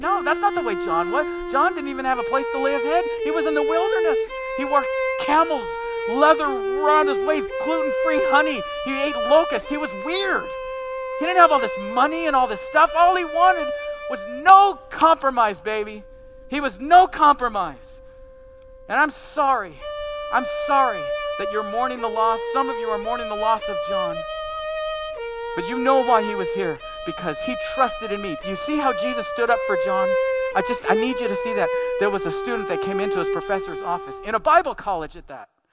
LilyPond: \new Staff \with { instrumentName = "violin" } { \time 4/4 \tempo 4 = 56 f'2 ais'4 a'4 | c''4 ais'4 g'4 c''4 | d''4 c''2. | d''4. c''2~ c''8~ |
c''2~ c''8 d''4.~ | d''8 ais'4 dis''8 d''8 dis''4 ais'8~ | ais'4 dis''4. d''4 c''8~ | c''8 b'16 a'16 b'4 g'2 | }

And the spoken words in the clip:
No, that's not the way John was. John didn't even have a place to lay his head. He was in the wilderness. He wore camels, leather around his waist, gluten free honey. He ate locusts. He was weird. He didn't have all this money and all this stuff. All he wanted was no compromise, baby. He was no compromise. And I'm sorry. I'm sorry that you're mourning the loss. Some of you are mourning the loss of John. But you know why he was here because he trusted in me. Do you see how Jesus stood up for John? I just I need you to see that. There was a student that came into his professor's office in a Bible college at that.